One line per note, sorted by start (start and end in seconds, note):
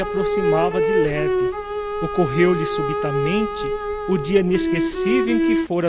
0.00 0.71 G#4
0.71 1.09 A4
1.14 1.52 F#4
1.52 4.53 G#4
4.53 4.91 E4
4.93 5.27 F#4
5.27 5.65 E4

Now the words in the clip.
aproximava de leve. Ocorreu-lhe subitamente o dia inesquecível em que fora